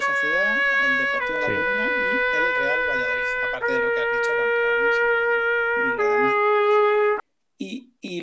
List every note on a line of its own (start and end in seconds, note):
0.00 1.20 C#5
1.20 3.60 B4
3.61 5.98 A#4
5.98 7.18 G#4